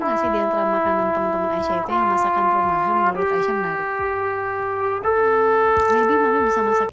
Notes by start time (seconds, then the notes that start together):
0.00 E4
1.89 F4
3.14 G4
5.03 A4